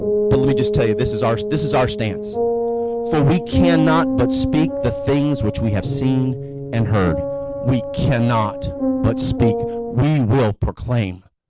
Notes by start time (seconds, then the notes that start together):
0.00 G#3
2.33 A#3
3.51 C4
4.66 C#4
5.84 C#3
7.03 C#4
8.79 C4
9.38 A#3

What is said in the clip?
But let me just tell you, this is our this is our stance. For we cannot but speak the things which we have seen and heard. We cannot but speak. We will proclaim